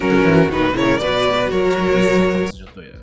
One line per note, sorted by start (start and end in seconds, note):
0.00 0.23 F#3
0.00 0.50 C#4
0.00 0.74 F#4
0.00 0.50 A#4
0.23 0.48 E3
0.49 0.74 D#3
0.49 0.74 D#4
0.49 0.76 B4
0.74 1.00 C#3
0.74 0.99 E4
0.74 1.01 A#4
0.74 0.97 C#5
0.97 1.51 B2
0.97 2.51 F#4
0.97 1.51 B4
0.97 1.48 D5
1.51 2.51 F#3
1.51 2.51 A#4
1.51 2.51 C#5